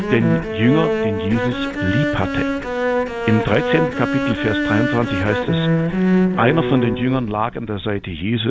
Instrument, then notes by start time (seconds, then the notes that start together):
cello
0.00 G#3
0.21 E3
0.43 A3
1.33 B3
1.51 C#4
1.74 D4
2.18 C#4
2.63 B3
3.07 A#3
3.47 B3
3.92 C#4
4.35 D4
5.03 C#4
5.28 B3
5.46 E3
5.91 F#3
6.34 B2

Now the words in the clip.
den Jünger, den Jesus lieb hatte. Im 13. Kapitel, Vers 23 heißt es, einer von den Jüngern lag an der Seite Jesu,